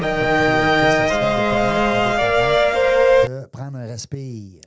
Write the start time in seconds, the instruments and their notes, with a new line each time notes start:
0.00 cello D#3, viola A#4, violin D#5 G5
1.09 cello G#3, viola C5, violin F5
2.17 cello A#3, viola A#4, violin D5
2.74 violin C5